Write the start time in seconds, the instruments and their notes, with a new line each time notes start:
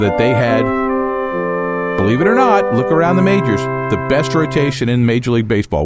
0.00 tuba B3, trombone D4, horn D5, trumpet F5
0.44 trombone C4, tuba C4, horn G4, trumpet E5
0.89 trumpet D5
1.31 tuba F3, horn A4
2.16 tuba G3, trombone B3, horn G4
3.03 tuba C3, trombone E4, trumpet C5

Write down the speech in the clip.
that they had, believe it or not, look around the majors. The best rotation in Major League Baseball,